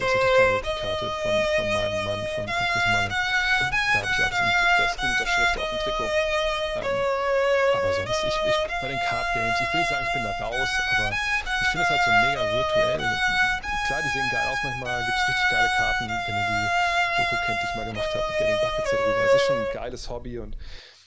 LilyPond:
\new Staff \with { instrumentName = "violin" } { \time 4/4 \tempo 4 = 97 c''4 dis''2. | f''4 fis''4 gis''8 fis''8 f''4 | fis''8 f''8 dis''2 cis''4~ | cis''4 dis''4 f''2~ |
f''4 fis''4 gis''8 fis''8 f''4 | dis''4 fis''4 gis''2 | fis''2 f''2~ | f''4 dis''4. cis''4. | }